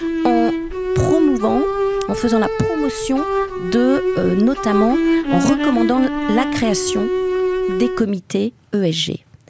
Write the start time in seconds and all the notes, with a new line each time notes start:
0.01 E4
0.71 F#4
1.40 G4
2.08 A4
3.16 G4
3.48 F#4
4.55 G4
4.91 E4
5.24 C#4
5.57 D4
5.74 E4
5.95 D4
6.62 F#4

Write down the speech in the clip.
en promouvant en faisant la promotion de, euh, notamment en recommandant la création des comités ESG.